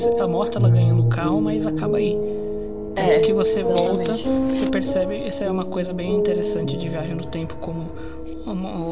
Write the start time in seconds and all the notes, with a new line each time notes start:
0.00 A#3
0.57 A#2
1.21 D#3
1.81 G#3
3.03 A3
3.62 A#3
4.23 C4
4.86 C#4
5.44 F#3
6.06 G#3
6.63 C#3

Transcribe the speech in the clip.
ela mostra ela ganhando o carro, mas acaba aí. Tanto É, que você exatamente. volta, você percebe, isso é uma coisa bem interessante de viagem no tempo, como uma,